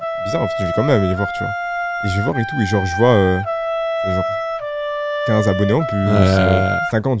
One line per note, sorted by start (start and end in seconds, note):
0.00 1.15 E5
1.15 2.30 F5
2.31 3.45 G5
3.45 4.60 E5
4.60 5.75 D5
5.77 6.34 E5
6.34 6.91 F5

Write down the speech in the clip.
bizarre, en fait, je vais quand même aller voir, tu vois. Et je vais voir et tout, et genre, je vois, c'est genre 15 abonnés en plus, Ouais. euh, 50.